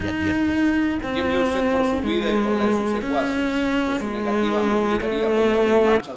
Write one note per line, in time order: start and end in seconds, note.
0.00 0.98 D#4
1.02 2.02 C4
2.02 3.01 G#3
3.01 4.00 C#4
4.00 5.00 G#3
5.00 6.00 A3